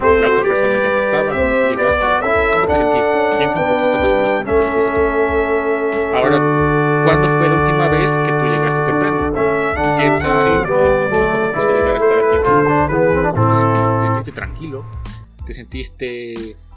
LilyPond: <<
  \new Staff \with { instrumentName = "trumpet" } { \time 4/4 \tempo 4 = 135 c''4 d''2 e''4 | d''4 e''4 fis''2 | g''2 e''2~ | e''2 d''2~ |
d''1~ | d''4 e''4 fis''8 e''8 fis''4 | d''2. c''8 b'8 | c''4 b'4 a'2 | }
  \new Staff \with { instrumentName = "horn" } { \time 4/4 g'8 fis'8 b'2 c''4 | b'8 d''8 a'2. | b'2 a'2~ | a'1~ |
a'1~ | a'2~ a'8 g'8 a'4 | g'4 a'4 b'4 a'4~ | a'4 gis'4 e'2 | }
  \new Staff \with { instrumentName = "trombone" } { \time 4/4 c'4 g'2.~ | g'8 fis'8 e'4 d'2~ | d'2 cis'2~ | cis'2 fis'2~ |
fis'1~ | fis'4 cis'4 d'4 c'4 | b4 a4 e'2 | f'8 d'8 b8 c'16 d'16 c'2 | }
  \new Staff \with { instrumentName = "tuba" } { \time 4/4 a4 g2 c'4 | b4 cis'4 d'4 cis'4 | b4 g4 a2~ | a2 d2~ |
d1 | d'4 a4 d4. e16 fis16 | g4 fis4 gis4 a4 | d4 e4 a,2 | }
>>